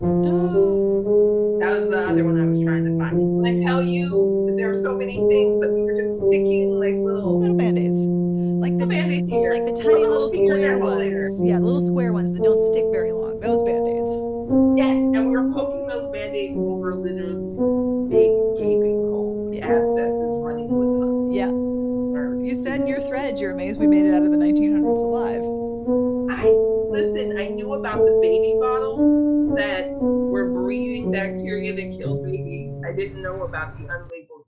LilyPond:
\new Staff \with { instrumentName = "tuba" } { \time 4/4 \tempo 4 = 58 f8 g8 gis4 e4 f4 | g4 gis4 g4 f4~ | f4 ais8 a8 g4 f4 | a4 ais4 c'4 cis'4 |
fis4 b8 a8 gis4 ais4 | b2 cis'4 d'4 | ais4 b8 a8 gis4 a4 | d'8 cis'8 b4 fis4 cis4 | }